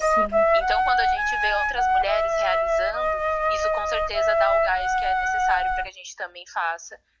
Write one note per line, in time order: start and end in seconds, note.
0.00 0.28 D#5
0.31 0.60 E5
0.60 1.16 F#5
1.16 1.74 G#5
1.75 2.04 F#5
2.06 2.92 E5
2.92 4.10 D#5
4.13 4.67 E5
4.67 5.85 F#5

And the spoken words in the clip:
Sim. Então, quando a gente vê outras mulheres realizando, isso com certeza dá o gás que é necessário para que a gente também faça.